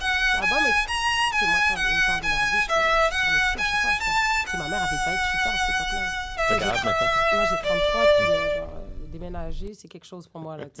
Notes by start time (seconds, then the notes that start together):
0.00 F#5
0.41 G#5
0.87 A#5
1.32 G#5
1.76 F#5
2.22 G#5
2.68 E5
3.10 F#5
3.58 G#5
4.00 A5
4.46 F#5
6.37 E5
6.60 F#5
6.74 G5
6.83 E5
7.63 D5